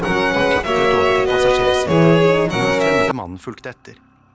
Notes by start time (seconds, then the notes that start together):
0.00 C#4 A#4 F#5
0.06 F#3
0.32 G#3 B4
0.63 A#3 F#4 C#5 E5
1.25 B3 B4 D#5
1.86 E3 E4 G#4 C#5
2.21 D#4
2.48 F#3 C#4 A#4 F#5
2.80 E5